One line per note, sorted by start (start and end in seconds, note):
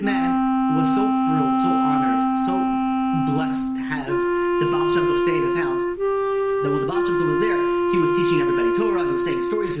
0.00 4.05 C4
4.06 5.96 F4
5.96 6.91 G4
6.91 9.77 F4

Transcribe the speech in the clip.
man was so thrilled, so honored, so blessed to have the Baal Shem Tov stay in his house that when the Baal Shem Tov was there, he was teaching everybody Torah, he was saying stories, he